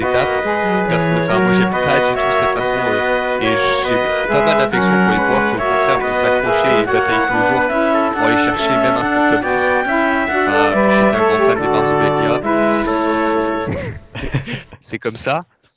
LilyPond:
<<
  \new Staff \with { instrumentName = "clarinet" } { \time 4/4 \tempo 4 = 140 dis''2 cis''2 | dis''4 e''4 dis''2 | cis''4 dis''4 e''4 fis''4~ | fis''4 e''4 dis''4 e''4 |
fis''2 e''4 fis''4 | e''4 fis''4 g''2 | fis''4 e''2 d''4~ | d''4 e''4 cis''2 | }
  \new Staff \with { instrumentName = "trumpet" } { \time 4/4 b'2. ais'4 | b'4 cis''4 b'2 | cis''4 b'2 ais'4 | b'4 cis''4 b'2 |
cis''4 b'4. a'4.~ | a'2 d''4 e''4~ | e''8 d''4. cis''4 a'4~ | a'4 b'4 a'2 | }
  \new Staff \with { instrumentName = "saxophone" } { \time 4/4 fis'4 gis'2 fis'4~ | fis'1~ | fis'2 gis'4 cis'4~ | cis'4 fis'2 gis'4 |
fis'8 e'8 d'4 e'4 d'4 | a4 d'4 fis'4 e'4 | fis'8 a'8 b'4 a'8 g'8 fis'4~ | fis'4 e'2. | }
  \new Staff \with { instrumentName = "cello" } { \time 4/4 b8 ais8 gis8 fis8 e4 fis4 | b4 ais4 b2 | ais4 b8 ais8 gis4 fis4 | gis4 ais4 b4 ais8 gis8 |
ais4 b4 cis'4 d'4 | cis'4 d'4 b4 cis'4 | d'4 g4 a4 d4~ | d4 gis4 a2 | }
>>